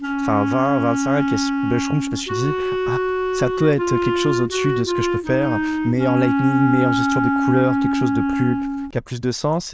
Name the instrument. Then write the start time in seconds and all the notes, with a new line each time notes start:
clarinet
0.00 C#4
2.26 F#4
3.75 F4
4.48 F#4
4.85 F4
5.23 D#4
5.95 C#4